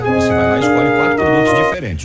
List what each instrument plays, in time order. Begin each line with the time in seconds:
0.00 tuba C4, trombone G#4, trumpet G#5
0.07 horn D#5
0.30 trumpet F#5
0.59 tuba D4, horn A#4, trumpet F5
1.17 tuba D#4, trombone F#4, trumpet D#5
1.45 tuba C#4, trombone F4